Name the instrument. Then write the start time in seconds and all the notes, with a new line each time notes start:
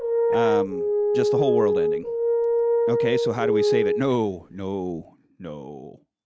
horn
0.00 A#4
0.68 G#4
2.03 A#4
3.37 G#4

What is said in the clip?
Um, just the whole world ending. Okay, so how do we save it? No, no, no,